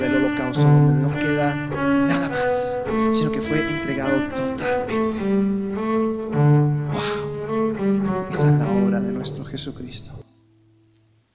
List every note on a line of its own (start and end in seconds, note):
0.00 0.56 D4
0.56 1.13 D3
1.14 1.72 D4
1.74 2.29 C#4
2.29 2.87 B3
2.89 3.44 A3
3.44 4.02 E4
4.04 4.30 D4
4.30 4.59 C4
4.59 4.88 B3
4.90 5.18 A3
5.18 5.76 G3
5.76 6.33 A3
6.33 6.91 D3
6.92 7.47 G#3
7.47 7.76 A3
7.77 8.06 G3
8.06 8.35 F#3
8.37 8.64 D3
8.64 9.22 G3